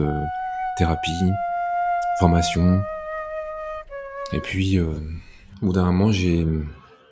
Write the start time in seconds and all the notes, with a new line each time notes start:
0.00 F#5
1.26 F5
2.55 D#5
3.89 C#5